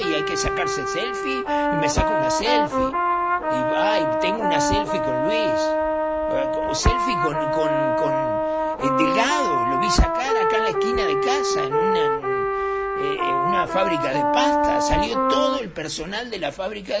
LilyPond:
\new Staff \with { instrumentName = "trombone" } { \time 4/4 \tempo 4 = 123 g'2. d'4 | dis'4 d'8 c'8 f'4 dis'4~ | dis'4 d'4 dis'2~ | dis'2 f'4 dis'4~ |
dis'2 c'4 f'4~ | f'8 e'8 a'4 g'2 | a'4 g'2 f'4 | e'4 d'2 c'4 | }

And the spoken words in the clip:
y hay que sacarse selfie, y me saca una selfie, y ay, tengo una selfie con Luis, eh, o selfie con, con, con eh, Delgado, lo vi sacar acá en la esquina de casa, en una, en, eh, una fábrica de pasta, salió todo el personal de la fábrica